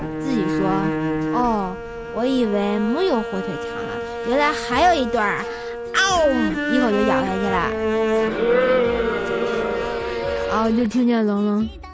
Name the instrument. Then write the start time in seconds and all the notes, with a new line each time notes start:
cello
0.00 D#3
1.45 A#3
6.17 D#4
6.53 D4
6.89 C4
7.27 A#3
7.61 A3
8.32 A#3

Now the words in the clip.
自己说：“哦，我以为没有火腿肠了，原来还有一段儿。”嗷、一口就咬下去了。然后就听见龙龙。